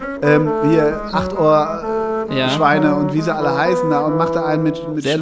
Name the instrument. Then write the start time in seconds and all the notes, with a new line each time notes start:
bassoon
0.00 C#4
0.22 B3
0.44 A3
0.89 G#3
1.11 F#3
1.33 G#3
1.81 A3
2.27 G#3
2.71 F#3
3.15 G#3
3.38 E3
3.62 B3
4.04 E3